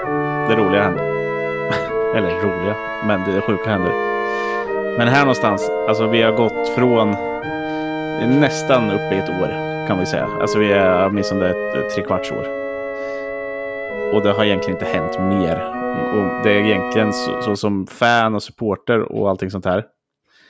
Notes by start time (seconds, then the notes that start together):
0.00 D3 F#4 A4 D5
0.94 G#3 E4 B4 E5
1.87 A3 A4 C#5
3.72 G#3 F4 A#4 D5
4.64 G3 D#4 D#5
5.55 A3 C5 F5
6.46 A#3 D4 A#4
7.42 D#3 D#4 G5
10.20 G#3 G#4 C5
11.11 G#4 C5 D#5
12.05 C#4 C#5 E5
13.89 G#3 B4
14.78 A#3 F#4 C#5
15.71 B3 B4 D#5